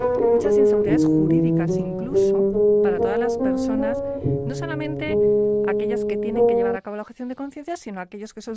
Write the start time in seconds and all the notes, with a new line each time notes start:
0.00 B3
0.20 A#3
0.43 G#3
0.87 D#3
1.27 E3
1.67 F#3
2.12 G3
2.52 G#3
2.98 A#3
3.39 C4
3.77 C#4
4.24 C#3
5.07 G#3
6.35 A#3